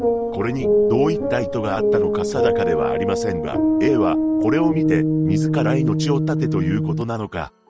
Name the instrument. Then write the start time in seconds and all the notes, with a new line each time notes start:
tuba
0.00 A#3
0.62 G#3
1.20 C#4
1.76 G#3
2.35 A#3
3.54 D#4
4.68 D#3